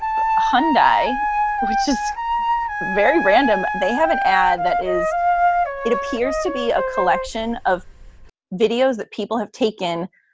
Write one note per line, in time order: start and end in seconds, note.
0.00 0.54 A5
0.56 1.05 A#5
1.05 1.58 G#5
1.58 1.86 G5
1.86 2.13 G#5
2.15 2.68 A#5
2.68 4.02 G#5
4.02 4.56 G5
4.57 4.84 F5
4.84 5.11 D#5
5.11 5.65 F5
5.65 6.19 C#5
6.21 6.45 D#5
6.45 6.72 C#5
6.76 7.30 C5